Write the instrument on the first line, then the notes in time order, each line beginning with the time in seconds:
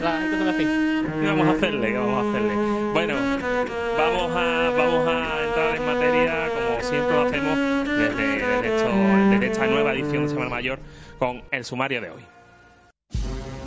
cello
0.00 D#4
1.06 D#3
1.59 G#3
3.13 C#4
3.40 B3
3.67 A#3
4.19 B3
5.25 A#3
5.77 B3
6.28 A#3
6.80 B3
7.34 C#4
7.85 D4
8.13 C#4
8.40 B3
8.64 A3
8.90 G3
9.42 A3
9.96 D3